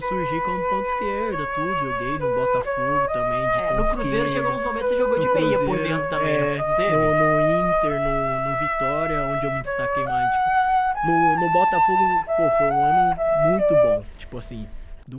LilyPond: \new Staff \with { instrumentName = "flute" } { \time 4/4 \tempo 4 = 137 b'2. cis''4~ | cis''4 b'4 cis''4 dis''4~ | dis''4 cis''2 b'4~ | b'4 cis''2 dis''4~ |
dis''2 e''2~ | e''2 cis''4 fis''4~ | fis''4 gis''4 a''2 | e''4 fis''4 e''4 d''4 | }